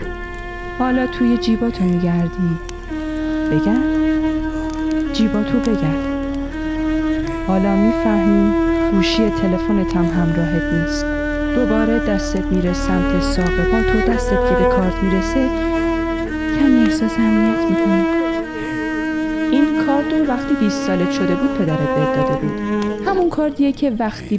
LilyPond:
\new Staff \with { instrumentName = "cello" } { \time 4/4 \tempo 4 = 83 f'1 | dis'2. cis'4~ | cis'4 dis'4 e'2~ | e'2 d'2~ |
d'4. cis'4 fis'4 b8~ | b8 e'2 dis'4 e'8~ | e'4. dis'2~ dis'8 | cis'2 c'4 gis4 | }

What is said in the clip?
حالا توی جیباتو میگردی بگرد. جیباتو بگرد. حالا می‌فهمی گوشی تلفنت هم همراهت نیست. دوباره دستت میره سمت ساق پا تو دستت که به کارت می‌رسه کمی احساس امنیت می‌کنی. این کاردو وقتی 20 سالت شده بود پدرت بهت داده بود. همون کاردیه که وقتی